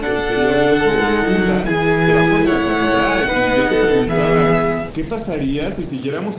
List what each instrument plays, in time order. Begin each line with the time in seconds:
0.00 viola D4, cello D4, violin A4 F#5
0.84 cello G#3, viola D#4
1.25 cello F#3
1.65 cello E3, viola E4, violin G#4 G#5
2.45 cello A3, violin C#5 F#5
3.25 cello B3, viola D#4, violin B4
3.70 violin A4
4.05 cello E3, viola B3, violin G#4 E5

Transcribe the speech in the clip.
el periodo Tula debajo de la catedral y yo te preguntaba, ¿Qué pasaría si siguiéramos